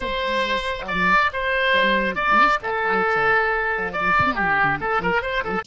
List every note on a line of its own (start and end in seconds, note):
0.00 0.85 C5
0.87 1.31 D5
1.32 2.15 C5
2.15 2.58 D5
2.62 3.92 A4
3.92 4.35 D5
4.35 4.78 G4
4.80 5.02 A4
5.02 5.22 A#4
5.22 5.43 C5
5.43 5.63 A4